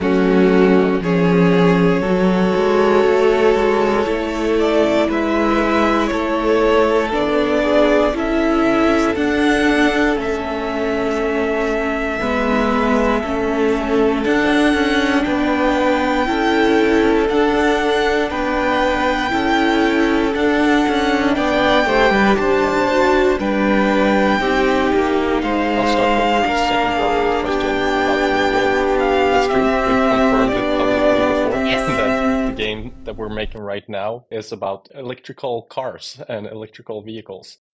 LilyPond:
<<
  \new Staff \with { instrumentName = "violin" } { \time 4/4 \tempo 4 = 59 fis'4 cis''2.~ | cis''8 d''8 e''4 cis''4 d''4 | e''4 fis''4 e''2~ | e''2 fis''4 g''4~ |
g''4 fis''4 g''2 | fis''4 g''4 a''4 g''4~ | g''4 f''2 g''4~ | g''8 f''8 e''4 d''4 e''4 | }
  \new Staff \with { instrumentName = "violin" } { \time 4/4 cis'4 gis'4 a'2~ | a'4 b'4 a'4. gis'8 | a'1 | b'4 a'2 b'4 |
a'2 b'4 a'4~ | a'4 d''8 c''16 b'16 c''4 b'4 | g'4 c''4 ais'8 gis'8 g'4~ | g'1 | }
  \new Staff \with { instrumentName = "viola" } { \time 4/4 a4 cis'4 fis'2 | e'2. d'4 | e'4 d'4 cis'2 | b4 cis'4 d'2 |
e'4 d'2 e'4 | d'4. g'4 fis'8 d'4 | dis'2 d'2~ | d'4 c'4 d'4 c'4 | }
  \new Staff \with { instrumentName = "cello" } { \time 4/4 fis4 f4 fis8 gis8 a8 gis8 | a4 gis4 a4 b4 | cis'4 d'4 a2 | gis4 a4 d'8 cis'8 b4 |
cis'4 d'4 b4 cis'4 | d'8 cis'8 b8 a16 g16 d'4 g4 | c'8 ais8 gis4 ais4 b4~ | b4 c'4 b4 c'4 | }
>>